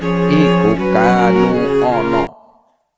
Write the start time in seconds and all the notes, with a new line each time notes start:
0.00 F3 C#4 G#4 C#5
0.78 F#3 F#4 B4
1.15 A#4
1.53 C#3 G#4
1.90 F4 A#4